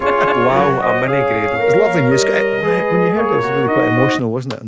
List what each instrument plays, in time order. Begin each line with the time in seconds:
0.00 tuba C#4, trombone F4, horn G#4, trumpet C#5
0.53 tuba F#3, trombone F#4, horn A#4
0.80 horn C5, trumpet D#5
1.04 tuba C#4, trombone G#4, horn C#5, trumpet F5
1.58 tuba A#3, trombone A#4
2.10 tuba G3, trumpet D#5
2.62 tuba G#3, trombone G#4, horn B4
3.14 tuba A#3, horn A#4, trumpet C#5
3.42 trombone F#4
3.67 tuba D#4, trumpet D#5
3.94 horn C5